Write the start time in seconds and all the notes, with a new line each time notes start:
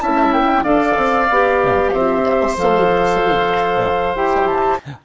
0.00 C#4 E4 E5 A5
0.32 G5
0.63 D4 A4 D5 F5
0.96 C4
1.30 B3 G4
1.92 C4 C5 E5
2.56 F3 A4 F5
4.14 E4 G4 G5
4.46 A5